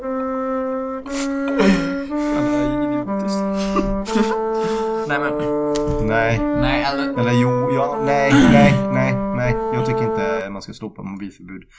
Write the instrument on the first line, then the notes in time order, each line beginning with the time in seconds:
bassoon
0.00 C4
1.04 C#4
2.08 D4
3.06 G3
4.05 A3
5.08 D3
6.34 D4
6.87 C#4
7.13 B3
7.90 A3
8.39 G3
9.42 A3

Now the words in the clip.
Jävla idiotiskt. Nej men. Nej. Nej eller. Eller jo, ja, nej, nej, nej, nej. Jag tycker inte man ska slopa mobilförbud